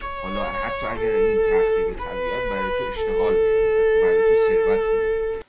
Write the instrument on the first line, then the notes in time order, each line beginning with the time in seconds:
viola
0.00 C#5
0.96 A4
1.98 B4
2.95 A4